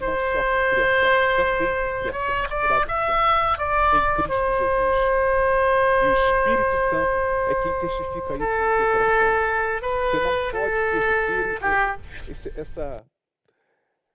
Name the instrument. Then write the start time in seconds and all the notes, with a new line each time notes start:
oboe
0.00 C5
2.12 C#5
2.50 D5
2.87 E5
3.57 D5
4.28 C5
8.39 A4
9.82 B4
10.53 A4
11.61 G4